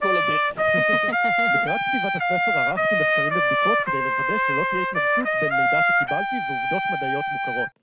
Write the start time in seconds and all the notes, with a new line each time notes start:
0.01 D5
0.57 D#5
1.12 F5
1.66 G5
2.19 F5
2.75 D#5
3.30 D5
3.86 C5
4.94 D5
5.24 D#5
5.50 F5
6.07 G5